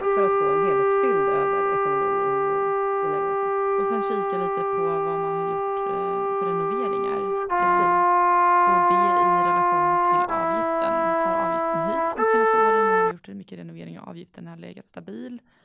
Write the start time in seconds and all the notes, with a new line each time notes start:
0.00 G4
7.49 F4
10.28 E4
12.17 A4